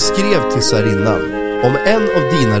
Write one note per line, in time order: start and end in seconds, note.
0.00 0.65 G#3
0.00 0.61 C4
0.00 1.27 D#4
0.00 0.65 G#4
0.63 1.30 G3
0.63 1.60 D#4
0.63 1.28 A#4
1.28 1.94 G#3
1.28 1.95 G#4
1.28 2.57 C5
1.62 1.94 F4
1.94 2.58 A3
1.94 2.58 F#4
1.94 2.58 C5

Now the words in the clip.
skrev till tsarinnan om en av dina